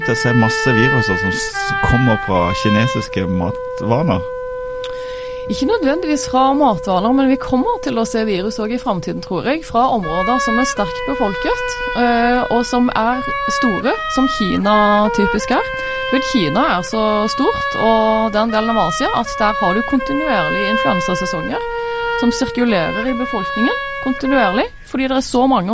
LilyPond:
\new Staff \with { instrumentName = "oboe" } { \time 4/4 \tempo 4 = 78 a'2 g'4 c''4 | b'1~ | b'1~ | b'4 cis''4 b'2~ |
b'4 cis''4 dis''4 gis'8 ais'8 | c''2 cis''2 | dis''4 cis''4 c''2 | ais'4. c''8 cis''4. c''8 | }